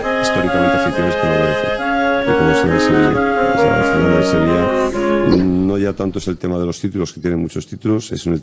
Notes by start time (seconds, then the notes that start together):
0.00 C4 G#4 D#5 G#5
0.44 C#4 C#5 F5
0.91 G#3 C5 D#5
1.78 C#4 C#5 F5
2.23 A#3 C#4 F#5
2.67 C4 D#4 G#4 G#5
2.91 F#5
3.12 C#4 F5
3.35 C4
3.55 A#3 A#4
3.78 G#3
3.98 F#3 D#5
4.46 G#3 C4 G#4
4.67 F#4
4.91 C#3 G#3 F4 C#5